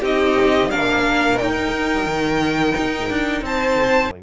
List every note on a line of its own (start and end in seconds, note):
0.00 0.70 C4
0.00 0.70 D#4
0.00 0.68 G4
0.00 0.70 D#5
0.70 1.39 A#3
0.70 1.39 D4
0.70 3.43 A#4
0.70 1.38 F5
1.38 2.05 D#4
1.38 4.11 D#4
1.38 3.42 G5
2.05 2.73 D#3
2.77 3.09 D#4
3.09 3.41 D4
3.41 4.09 C4
3.41 4.11 C5
3.41 4.11 A5